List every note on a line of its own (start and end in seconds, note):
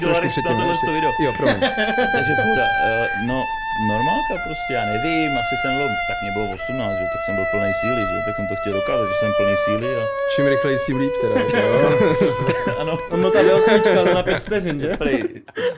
0.00 1.63 A5
1.63 3.27 G5
3.27 4.35 A5
4.35 6.53 F5
6.58 8.72 E5
8.72 9.81 D5
9.81 10.90 C#5
10.92 13.10 B4
13.10 14.19 A4